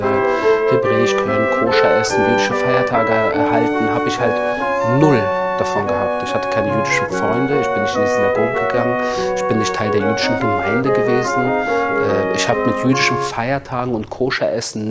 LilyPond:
<<
  \new Staff \with { instrumentName = "trumpet" } { \time 4/4 \tempo 4 = 144 c''2 d''4 e''4 | fis''4 g''4 d''4 e''4 | fis''2 gis''4. a''8~ | a''2 gis''2~ |
gis''4 fis''2 dis''4 | e''4 dis''4 cis''2 | fis''4 f''4 dis''4 f''4~ | f''4 dis''2 cis''4 | }
  \new Staff \with { instrumentName = "horn" } { \time 4/4 g'4 a'8 c''4 b'8 c''4~ | c''4 b'2 a'4~ | a'2 d''4 cis''4~ | cis''2 d''4 cis''4~ |
cis''8 b'8 ais'4 cis''4 b'4~ | b'8 cis''4 b'4. ais'8 b'8 | cis''4 gis'8 ais'8 c''8 ais'8 gis'4 | ais'2 gis'2 | }
  \new Staff \with { instrumentName = "trombone" } { \time 4/4 e'2 g'2 | a'4 d'4 g'4 e'4 | d'4 fis'2 f'4 | fis'1 |
f'4 cis'4 fis'2 | gis'8 fis'2.~ fis'8 | cis'8 dis'8 f'8 g'8 gis'8 fis'8 f'8 dis'8 | cis'2 c'4 f'4 | }
  \new Staff \with { instrumentName = "tuba" } { \time 4/4 c'8 b8 a4 g4 c'8 b16 c'16 | a4 g4 b4 cis'4 | d'2 b4 cis'4 | fis2 b4 cis'4 |
cis4 fis4 ais4 b4 | gis8 ais8 b4 fis4. gis8 | ais8 c'8 cis'4 gis4 cis'8 c'8 | ais8 gis8 fis4 gis4 cis4 | }
>>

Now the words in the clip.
äh, Hebräisch können, Koscher essen, jüdische Feiertage erhalten, habe ich halt null davon gehabt. Ich hatte keine jüdischen Freunde, ich bin nicht in die Synagoge gegangen, ich bin nicht Teil der jüdischen Gemeinde gewesen. Äh, ich habe mit jüdischen Feiertagen und Koscher-Essen